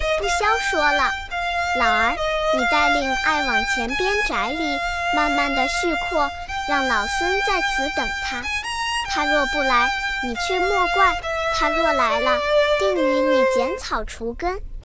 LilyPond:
\new Staff \with { instrumentName = "violin" } { \time 4/4 \tempo 4 = 139 dis''8 f''8 g''2 f''4~ | f''4 dis''4 f''4 g''4~ | g''4 gis''4 f''2~ | f''2. g''4~ |
g''2.~ g''8 gis''8 | ais''4 g''2. | f''2 e''2 | d''2 c''2 | }